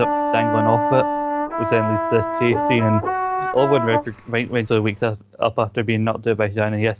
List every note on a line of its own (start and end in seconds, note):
0.00 1.50 D4
1.50 2.51 E4
2.53 2.77 D4
2.77 3.03 E4
3.04 3.55 F#4
3.56 3.90 E4
3.90 4.02 D4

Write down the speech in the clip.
up dangling off it, which then leads to the chase scene and Owen Record eventually wakes up, up after being knocked out by Shand and he has